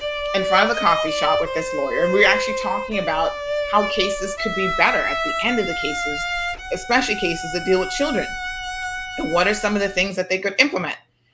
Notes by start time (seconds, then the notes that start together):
0.00 D5
0.73 D#5
1.07 D5
1.44 C5
2.92 D5
4.37 E5
5.46 F5
6.58 F#5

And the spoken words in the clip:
in front of the coffee shop with this lawyer, and we are actually talking about how cases could be better at the end of the cases, especially cases that deal with children what are some of the things that they could implement?